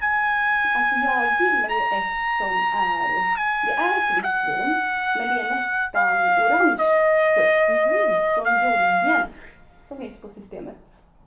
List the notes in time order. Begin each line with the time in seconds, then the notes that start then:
0.00 G#5
1.69 A#5
3.36 G#5
4.23 F#5
5.93 F5
6.78 D#5
8.44 F5